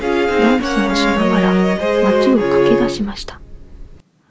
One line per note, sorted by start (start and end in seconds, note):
0.00 0.28 C#4
0.00 0.29 F4
0.00 0.59 G#4
0.00 0.60 F5
0.28 0.58 C4
0.28 0.58 D#4
0.59 0.91 A#3
0.59 1.18 C#4
0.59 1.78 C#5
0.59 0.88 F#5
0.88 1.17 G#3
0.88 1.18 F5
1.17 1.76 F#3
1.17 1.77 A#4
1.17 2.37 D#5
1.79 2.38 G#3
1.79 2.08 G#4
1.79 2.35 C5
2.08 2.37 F#4
2.35 2.98 C#3
2.35 3.00 F4
2.35 2.94 G#4
2.35 2.98 C#5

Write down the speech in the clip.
ダンスをしながら街を駆け出しました